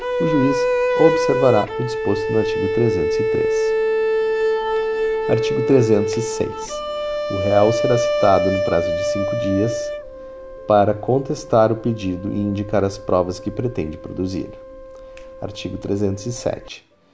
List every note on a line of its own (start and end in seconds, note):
0.00 1.67 B4
1.68 6.68 A4
6.69 10.02 D5
10.02 16.68 C5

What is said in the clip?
o juiz observará o disposto no artigo 303. Artigo 306 o réu será citado no prazo de cinco dias para contestar o pedido e indicar as provas que pretende produzir. Artigo 307.